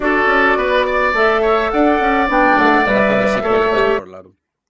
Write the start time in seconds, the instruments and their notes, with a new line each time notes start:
0.00 bassoon D4, clarinet F#4, oboe A4, flute D5
0.26 bassoon C#4
0.56 bassoon B3, oboe B4
0.85 oboe D5
1.13 bassoon A3, clarinet A4, flute E5
1.41 oboe C#5
1.70 bassoon D4, oboe D5, flute F#5
2.00 bassoon C#4
2.27 bassoon B3, clarinet D4, flute G5
2.57 bassoon A3, flute F#5
2.86 bassoon G3, clarinet B4, flute E5
3.41 bassoon A3, clarinet A4, oboe C#5
3.72 clarinet G4